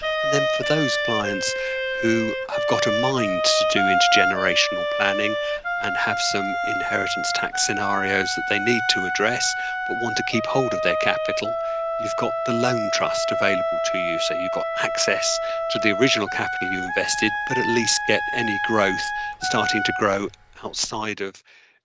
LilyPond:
\new Staff \with { instrumentName = "clarinet" } { \time 4/4 \tempo 4 = 96 dis''4 d''4 c''2 | d''4 dis''4 f''4 d''4~ | d''4 f''2. | fis''1~ |
fis''8 dis''4.~ dis''16 e''4.~ e''16~ | e''1~ | e''2 fis''4 gis''4 | a''8 gis''2~ gis''8 fis''4 | }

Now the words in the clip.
And then for those clients who have got a mind to do intergenerational planning and have some inheritance tax scenarios that they need to address, but want to keep hold of their capital, you've got the loan trust available to you. So you've got access to the original capital you invested, but at least get any growth starting to grow outside of